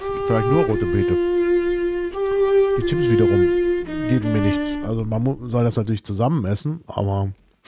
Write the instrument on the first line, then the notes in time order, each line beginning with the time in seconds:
viola
0.00 G4
0.71 F4
2.13 G4
2.80 F4
3.86 D#4
4.22 D4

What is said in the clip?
Vielleicht nur rote Beete. Die Chips wiederum geben mir nichts. Also man soll das natürlich zusammen essen, aber